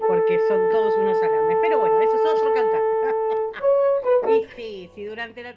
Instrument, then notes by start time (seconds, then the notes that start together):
horn
0.00 A4
3.60 C#5
4.03 B4
4.23 A4